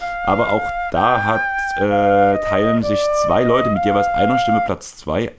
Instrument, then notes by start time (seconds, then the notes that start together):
flute
0.00 F5
0.94 G5
1.89 F5
2.32 D#5
2.82 D5
3.29 D#5
3.75 F5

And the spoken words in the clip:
aber auch da hat, äh, teilen sich zwei Leute mit jeweils einer Stimme Platz zwei.